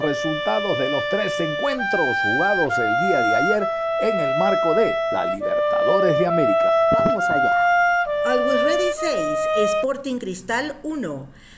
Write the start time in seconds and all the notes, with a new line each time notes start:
0.00 D5
1.77 G5
2.68 F5
3.58 E5
5.40 D5
6.27 E5
7.16 F5
8.06 D5
8.96 D#5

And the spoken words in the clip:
resultados de los tres encuentros jugados el día de ayer en el marco de la Libertadores de América. Vamos allá. Always Ready 6, Sporting Cristal 1,